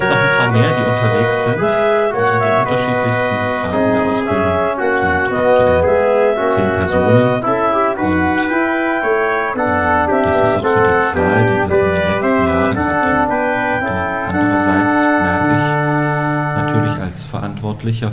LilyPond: <<
  \new Staff \with { instrumentName = "clarinet" } { \time 4/4 \tempo 4 = 113 cis''4 dis''2 e''4 | fis''8 e''8 dis''2. | e''4 fis''4 dis''4 e''4~ | e''4 dis''4 e''4 fis''4 |
g''2 fis''4 e''4 | fis''4 g''4 d''4 e''4 | fis''4 g''2 fis''4~ | fis''1 | }
  \new Staff \with { instrumentName = "trumpet" } { \time 4/4 ais'4 b'2. | cis''4 b'2 gis'4~ | gis'4 fis'2 gis'4 | fis'2 e'4 b'4~ |
b'4 cis''4 a'4 g'4 | a'4 g'4 b'4 c''8 b'8 | a'4 b'4 a'2~ | a'1 | }
  \new Staff \with { instrumentName = "trombone" } { \time 4/4 fis'2. gis'4 | fis'2. dis'4 | cis'2 b2 | cis'4 b4 a'8 g'8 fis'4 |
e'2 d'2 | c'4 d'4 g'2 | d'2 e'4 d'4~ | d'1 | }
  \new Staff \with { instrumentName = "tuba" } { \time 4/4 fis4 b4 ais4 gis4 | ais4 b2 c'4 | cis'4 ais4 b4 gis4 | ais4 b4 cis'4 dis'4 |
e'4 a4 b4 c'8 b8 | a4 b4 g4 c'4 | d'8 c'8 b4 cis'4 d'4~ | d'4 d2. | }
>>